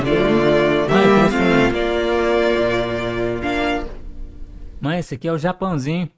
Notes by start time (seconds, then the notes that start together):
0.00 D3 F4 D5
0.07 A3
0.87 G3 A#3 G4 E5
1.30 A3 C4 F4 F5
1.71 A#3 D5
2.57 A#2
3.41 A#3 D4 F5